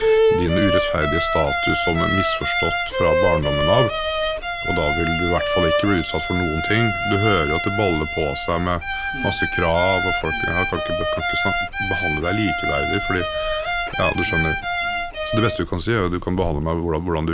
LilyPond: \new Staff \with { instrumentName = "violin" } { \time 4/4 \tempo 4 = 123 a'4 d''4 e''4 f''4 | e''4 f''4 c''4 d''4 | dis''4 f''2 d''4 | f''1~ |
f''2 g''2 | f''4 g''4 dis''4 f''4 | g''4 f''2 dis''4 | f''8 g''16 gis''16 g''4 f''4 dis''4 | }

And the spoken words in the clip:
din urettferdige status som misforstått fra barndommen av, og da vil du i hvert fall ikke bli utsatt for noen ting. Du hører jo at det baller på seg med masse krav, og folk ja, kan ikke, kan ikke snakke, behandle deg likeverdig, fordi Ja, du skjønner. Så det beste du kan si, er at du kan behandle meg hvordan, hvordan du